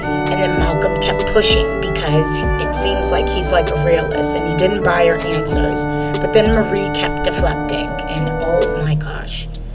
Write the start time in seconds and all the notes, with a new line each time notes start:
0.00 D3 D4 F#4 F#5
0.68 G3 B4 E5
1.37 A3 C#4 A4
1.71 G4
2.04 D3 D4 F#4 D5
2.75 B3 G4 G5
3.39 C#4 E4 A4
4.11 D4 F#5
4.77 A3 C#4 E5
5.47 D3 D4 F#5
7.51 D4
7.85 C#4
8.18 B3 B4
8.54 A3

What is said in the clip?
And then Malcolm kept pushing because it seems like he's like a realist and he didn't buy her answers. But then Marie kept deflecting. And oh my gosh,